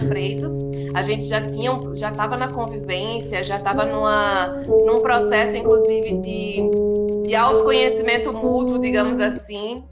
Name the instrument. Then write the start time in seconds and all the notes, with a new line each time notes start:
tuba
0.00 C#3
3.72 C#4
4.68 A3
5.12 G#3
5.64 A3
6.08 F#3
6.55 G#3
7.47 A3
8.42 B3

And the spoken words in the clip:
Freitas. A gente já tinha, já estava na convivência, já estava numa, num processo, inclusive, de de autoconhecimento mútuo, digamos assim,